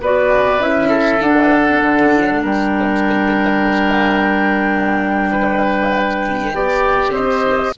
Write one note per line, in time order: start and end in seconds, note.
0.00 0.59 B3
0.00 0.59 F#4
0.00 0.88 B4
0.00 0.62 D5
0.59 1.19 C#4
0.59 1.20 E4
0.59 1.22 E5
0.88 2.40 A4
1.21 1.81 D4
1.21 6.53 D4
1.21 2.43 F#5
1.82 2.42 D3
2.42 6.53 G3
2.42 5.30 A#4
2.42 7.14 G5
5.31 6.52 B4
6.53 7.09 B3
6.53 7.72 G4
6.53 7.13 D5
7.09 7.70 C4
7.09 7.72 C5
7.09 7.72 D#5